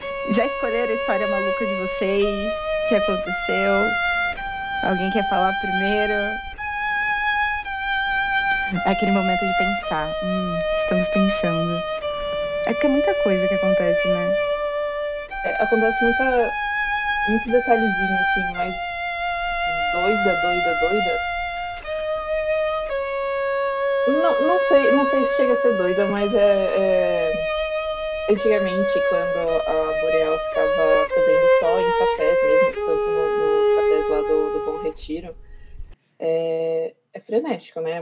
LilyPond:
\new Staff \with { instrumentName = "violin" } { \time 4/4 \tempo 4 = 55 cis''2 dis''4 f''4 | g''2 gis''4 g''4 | f''4 dis''2 d''4~ | d''2 g''4 gis''4 |
g''4 f''2. | dis''4 cis''2. | dis''2 cis''4 dis''4 | cis''8 c''8 ais'8 c''8 gis'2 | }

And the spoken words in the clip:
Já escolheram a história maluca de vocês? O que aconteceu? Alguém quer falar primeiro? Aquele momento de pensar. Hum, estamos pensando. É porque é muita coisa que acontece, né? É, acontece muita, muito detalhezinho, assim, mas doida, doida, doida. Não, não sei, não sei se chega a ser doida, mas é, é... antigamente quando a Boreal ficava fazendo só em cafés mesmo, tanto no, nos cafés lá do, do Bom Retiro, é, é frenético, né?